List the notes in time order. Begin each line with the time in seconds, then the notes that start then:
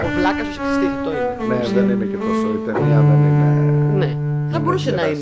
0.04 D4
0.57 C#4
1.11 B3
1.38 A3
1.64 G3
2.19 A3
2.78 D3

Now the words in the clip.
ο βλάκας, ο σεξιστή. Αυτό είναι. Ναι, στην ουσία. δεν είναι και τόσο. Η ταινία δεν είναι. Ναι. Θα δεν μπορούσε έχει να γεράσει.